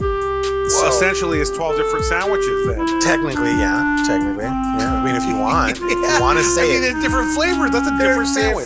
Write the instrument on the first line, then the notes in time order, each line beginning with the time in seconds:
clarinet
0.00 G4
1.66 A4
2.22 G4
2.74 E4
3.31 D4
4.39 C4
5.78 F4
6.88 D#4
7.42 C#4